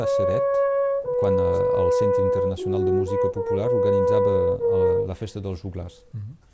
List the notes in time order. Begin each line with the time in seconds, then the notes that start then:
0.00 C#5
1.04 B4
2.57 F#4
3.06 B4
3.35 A#4
3.59 B4
4.60 A#4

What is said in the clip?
a Seret, quan eh, el Centre Internacional de Música Popular organitzava eh, la festa dels juglars.